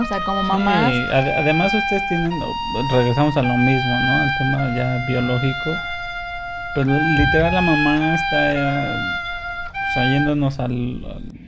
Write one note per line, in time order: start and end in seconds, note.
0.00 0.57 D#5
0.57 1.14 F5
1.14 2.28 G5
2.30 3.43 A#5
3.43 4.57 G5
4.57 6.86 F5
6.87 7.43 G5
7.43 8.00 G#5
8.00 8.54 G5
8.54 9.69 F5
9.73 10.30 G5